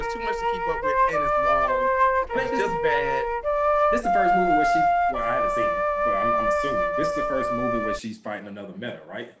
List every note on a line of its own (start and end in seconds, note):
0.00 0.82 A#4
0.82 1.10 C5
1.11 1.67 D5
1.67 2.24 C5
2.28 3.43 A#4
3.43 4.00 D5
4.03 5.13 F5
5.13 7.98 D5